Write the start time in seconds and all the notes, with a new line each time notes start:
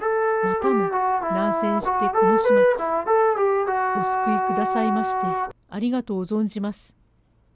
0.00 A4
0.61 G4
0.92 F#4
1.21 E4
1.84 F#4
2.14 A4
2.44 B4
2.78 E4
3.06 A4
3.36 G4
3.66 F#4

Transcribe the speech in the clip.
またも難戦してこの始末お救いくださいましてありがとう存じます。